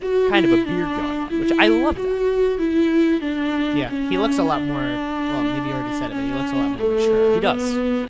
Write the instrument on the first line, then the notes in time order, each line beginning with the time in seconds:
viola
0.02 F#4
0.32 E4
0.64 D4
1.30 E4
1.96 F#4
2.58 E4
3.21 D4
3.89 C#4
4.51 D4
6.11 C#4
6.79 A3
7.42 B3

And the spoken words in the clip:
kind of a beard going on, which I love that. Yeah, he looks a lot more. Well, maybe you already said it, but he looks a lot more mature. He does.